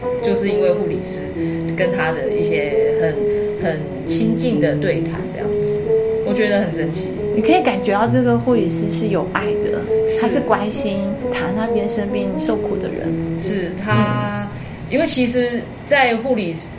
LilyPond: \new Staff \with { instrumentName = "tuba" } { \time 4/4 \tempo 4 = 134 b8 ais8 gis4 fis4 e4 | b4 gis4 a4 gis4 | fis4 e4 d4 e8 fis8 | gis4 a4 b4 e8 fis8 |
gis8 a8 b4 b,4 e4~ | e8 fis8 gis4 a4 b4 | cis'4 b4 ais4 b8 dis'8 | gis8 fis8 e4 fis4 b,4 | }